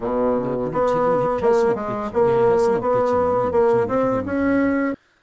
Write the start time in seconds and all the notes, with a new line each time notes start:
0.00 B2
0.72 B3
1.41 A#3
1.75 G#3
2.13 A#3
2.80 B3
3.51 A#3
3.87 C4
4.25 C#4